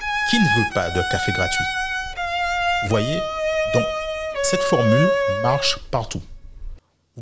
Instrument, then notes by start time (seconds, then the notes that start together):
violin
0.00 G#5
0.70 F#5
2.16 F5
2.90 D#5
4.34 C#5